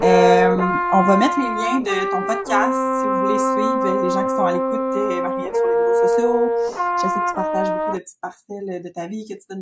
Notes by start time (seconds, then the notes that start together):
0.00 A#3
0.59 F4
1.87 G4
2.46 C4
5.49 A#3
6.76 F4
7.35 D#4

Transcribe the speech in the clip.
Euh, on va mettre les liens de ton podcast si vous voulez suivre les gens qui sont à l'écoute, euh, Marie-Ève, sur les réseaux sociaux. Je sais que tu partages beaucoup de petites parcelles de ta vie, que tu donnes